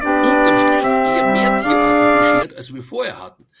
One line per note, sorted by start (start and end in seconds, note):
0.00 0.81 B3
0.00 0.82 D4
0.00 1.63 G4
0.00 0.81 D5
0.81 1.62 C4
0.81 1.21 C4
0.81 1.62 E5
1.21 1.62 G3
1.62 2.43 D4
1.62 2.43 G#4
1.62 2.43 D5
1.62 2.43 F5